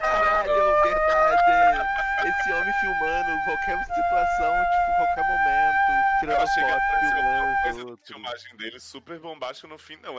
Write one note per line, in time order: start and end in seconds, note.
0.00 0.43 D#5
0.46 0.89 D5
0.89 1.30 D#5
1.30 1.71 F5
1.71 3.87 G5
3.88 5.15 F5
5.15 6.23 G5
6.26 6.45 F5
6.45 7.74 G5